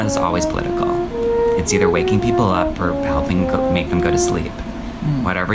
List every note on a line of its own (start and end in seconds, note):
0.00 0.26 C#4
0.26 0.54 D#4
0.54 1.09 F4
1.10 1.65 A#4
1.66 1.93 G#4
1.93 2.18 F#4
2.18 2.46 F4
2.46 2.74 D#4
2.77 3.31 C#4
3.31 3.85 C4
3.85 4.40 F4